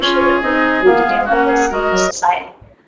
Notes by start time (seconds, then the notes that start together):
0.00 C#4 F4 G#4 C#5
0.41 C4 D#4 D#5
0.83 A#3 B3 F5
1.09 G#3
1.24 A#3 C#4 F#4 F#5
1.48 G#4
1.69 G#3 F#4 A#4 D#5
1.91 F#3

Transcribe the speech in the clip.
issue that we need to deal with as a society.